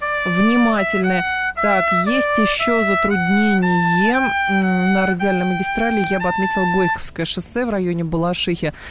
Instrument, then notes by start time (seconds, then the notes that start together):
trumpet
0.00 D5
0.76 E5
1.03 F#5
1.56 E5
2.05 D5
2.58 E5
3.10 F#5
3.61 A5
4.13 G5
4.63 F#5
5.19 G5
6.20 A5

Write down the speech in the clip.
внимательны. Так, есть еще затруднение на радиальной магистрали. Я бы отметил Горьковское шоссе в районе Балашихи.